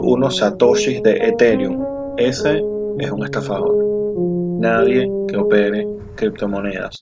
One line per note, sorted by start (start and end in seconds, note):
0.00 0.59 F#3
0.62 1.19 G#3
1.19 1.49 A#3
1.50 1.78 C4
1.78 2.37 C#4
2.38 2.96 G#3
2.96 3.55 C#3
3.57 4.14 G#3
4.14 4.74 F3
4.76 5.35 G3
5.35 5.95 G#3